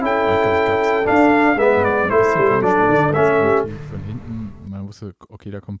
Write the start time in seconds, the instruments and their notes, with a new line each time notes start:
0.00 tuba C#4, trombone E4, horn A4, trumpet G5
1.04 trombone D4, tuba D4, trumpet F5
1.55 tuba G#3, trombone B3, horn B4, trumpet E5
1.84 trumpet D5
2.09 tuba A3, trombone E4, horn A4, trumpet C5
2.37 tuba G3
2.61 tuba F#3, trombone D4, trumpet D5
2.88 tuba D3
3.13 tuba A3, trombone C#4, trumpet E5
3.41 horn G4